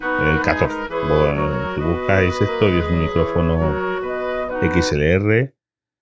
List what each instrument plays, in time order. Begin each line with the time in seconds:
0.00 bassoon B3, clarinet D#4, oboe F#4, flute B4
0.24 bassoon A#3
0.42 bassoon G#3, oboe G#4
0.68 oboe A#4
0.88 bassoon E3, clarinet G#4, oboe B4, flute C#5
1.31 bassoon F#3, clarinet F#4, oboe A#4
1.77 bassoon B2, oboe B4, flute D#5
2.26 bassoon B3
2.46 bassoon A#3
2.70 bassoon G#3, clarinet G#4
2.90 bassoon F#3
3.13 bassoon E3, flute C#5
3.58 bassoon F#3, clarinet F#4, oboe A#4
3.99 bassoon B2, oboe B4, flute D#5
4.48 clarinet D#4, oboe F#4, flute B4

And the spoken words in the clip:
El 14. si buscáis esto, es un micrófono XLR